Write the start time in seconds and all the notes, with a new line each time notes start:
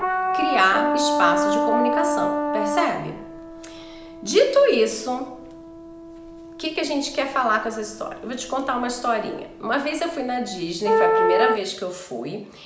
0.00 F#4
0.72 D4
2.88 E4
10.86 A4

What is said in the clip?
criar espaço de comunicação, percebe? Dito isso, o que, que a gente quer falar com essa história? Eu vou te contar uma historinha. Uma vez eu fui na Disney, foi a primeira vez que eu fui.